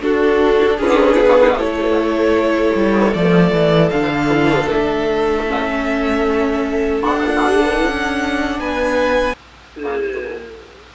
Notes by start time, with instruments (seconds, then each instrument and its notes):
0.00 viola D4, cello D4, violin F#4 A4
0.77 cello C#4, violin G#4 B4
1.16 cello B3
1.55 cello A3, viola E4, violin A4 C#5
2.75 cello G3
3.12 cello F3, viola A3, violin D5
3.51 cello E3
3.90 cello D3, viola D4, violin F5
4.68 cello A3, violin E5
5.47 viola C#4
7.02 viola D4, cello D4, violin F#5
7.81 cello C#4
8.59 cello B3, violin B4 G#5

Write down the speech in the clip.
不行，我觉得卡佩拉是最烂的。我觉得卡佩拉最烂。那公路有谁很烂？五、是、